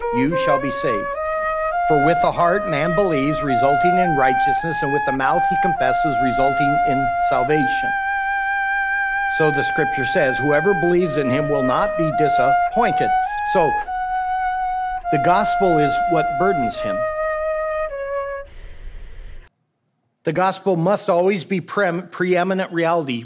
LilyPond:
\new Staff \with { instrumentName = "flute" } { \time 4/4 \tempo 4 = 104 ais'8 c''8 cis''4 dis''4 f''4 | dis''2 f''4 g''4 | gis''4 g''4 f''2~ | f''4 g''2.~ |
g''2. dis''4~ | dis''4 f''4 fis''4 gis''4 | fis''2 f''2~ | f''4 dis''2 cis''4 | }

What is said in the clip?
You shall be saved. For with the heart man believes, resulting in righteousness, and with the mouth he confesses, resulting in salvation. So the scripture says, whoever believes in him will not be disappointed. So the gospel is what burdens him. The gospel must always be pre- preeminent reality.